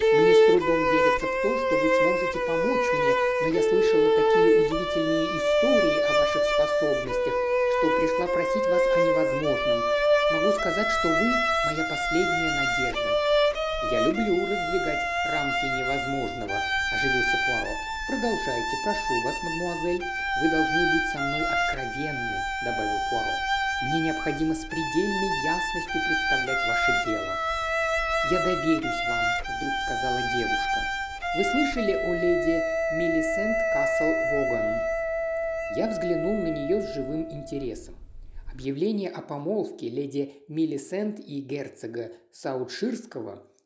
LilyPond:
\new Staff \with { instrumentName = "violin" } { \time 4/4 \tempo 4 = 51 a'8 b'8 c''4 b'4 a'4 | d''2 b'4 c''4 | d''4 e''4 f''4 d''8 dis''8 | f''2 g''4 a''4~ |
a''4 g''4 f''8 g''4.~ | g''4 a''4 g''8 f''8 e''4~ | e''8 f''8 g''4. f''8 e''4~ | e''1 | }